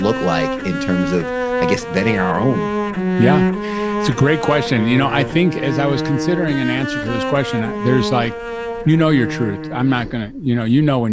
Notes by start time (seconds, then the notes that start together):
0.00 C4
0.60 C#4
1.21 B3
1.78 A#3
2.35 G#3
2.95 F#3
3.53 G#3
4.13 A#3
4.70 A#2
5.30 D#3
6.50 D#4
6.80 D4
7.06 C4
7.36 A#3
7.63 G#3
8.26 A#3
8.85 D#3